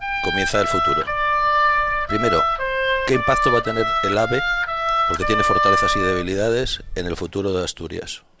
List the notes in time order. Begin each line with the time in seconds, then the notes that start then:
0.00 G5
0.53 E5
1.06 D5
2.08 E5
2.58 C5
3.13 D5
3.64 E5
4.17 F5
4.67 E5
5.21 D5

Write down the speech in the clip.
comienza el futuro. Primero, ¿qué impacto va a tener el AVE? Porque tiene fortalezas y debilidades en el futuro de Asturias.